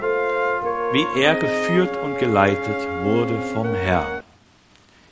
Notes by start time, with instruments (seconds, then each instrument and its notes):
0.00 tuba A3, trombone F4, horn C5, trumpet F5
0.61 tuba A#3, horn A#4, trumpet C#5
1.21 tuba C4, trombone D#4, horn G#4, trumpet D#5
1.81 trombone C#4, tuba C#4, trumpet F5
3.03 tuba C4
3.61 tuba A#3, horn A#4, trumpet F#5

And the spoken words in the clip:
wie er geführt und geleitet wurde vom Herrn.